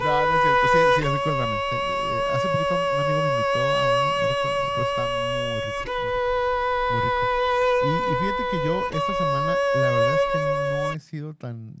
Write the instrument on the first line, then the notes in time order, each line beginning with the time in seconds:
violin
0.00 B4
1.03 C#5
5.86 B4
8.92 C#5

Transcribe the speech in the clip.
No, no es cierto. Sí, sí es rico el ramen. Eh, hace poquito un amigo me invitó a uno, no recuerdo pero estaba muy rico, muy rico, muy rico. Y, y fíjate que yo esta semana, la verdad es que no he sido tan,